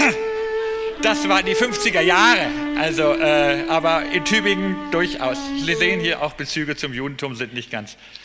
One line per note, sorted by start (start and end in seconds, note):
0.00 0.94 A4
0.98 1.43 D4
1.43 1.66 A4
1.67 1.90 G#4
1.93 2.16 F#4
2.16 2.39 E4
2.39 2.86 D4
2.86 3.78 E4
3.78 5.19 D4
5.19 5.67 C#4
5.68 6.16 A3